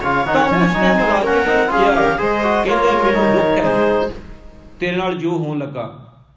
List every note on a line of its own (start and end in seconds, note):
0.00 0.26 C#3
0.00 0.26 F4
0.00 0.96 C#5
0.00 0.25 F5
0.25 0.50 D#3
0.25 0.38 D#4
0.25 0.49 F#5
0.40 0.73 C#4
0.50 0.74 F3
0.50 1.22 G#5
0.73 0.99 F#3
0.73 1.21 D#4
0.97 1.21 G#3
0.97 1.21 C5
1.21 1.45 A#3
1.21 1.46 C#4
1.21 1.70 A#4
1.21 1.72 F#5
1.46 1.69 C4
1.46 1.67 D#4
1.67 2.17 C#4
1.67 1.91 F4
1.67 1.94 G#4
1.67 2.20 F5
1.95 2.18 G4
1.95 2.18 A#4
2.18 2.64 G#3
2.18 2.42 G#4
2.18 2.66 C5
2.18 2.66 D#5
2.43 2.67 F#4
2.64 2.88 A#3
2.64 3.14 F4
2.64 3.62 A#4
2.64 3.62 C#5
2.89 3.13 G#3
3.13 3.37 G3
3.13 4.10 D#4
3.40 3.60 D#3
3.60 4.08 G#3
3.60 4.12 G#4
3.60 4.10 C5